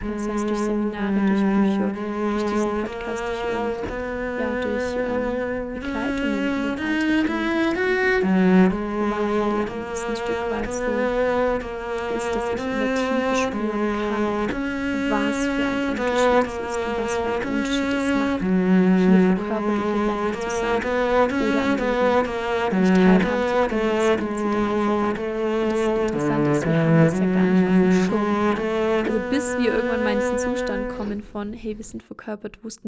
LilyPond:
\new Staff \with { instrumentName = "cello" } { \time 4/4 \tempo 4 = 62 gis4 g4 gis4 ais4 | b2 cis'4 dis'8 e'8 | fis'8 fis8 gis4 ais4 b4 | ais4 c'4 gis4 cis'4~ |
cis'8 b8 ais4 cis'4 fis4 | gis4 ais8 b8 cis'8 b8 ais8 fis8 | b8 a8 gis4 a4 d8 e8 | fis4 gis8 a8 b2 | }